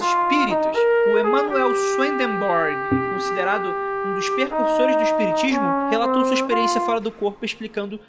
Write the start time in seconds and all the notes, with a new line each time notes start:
0.00 F4
0.49 D#4
0.74 A#4
1.23 G#4
1.49 G4
4.50 D#4
5.50 C#4
6.00 C4
6.49 F4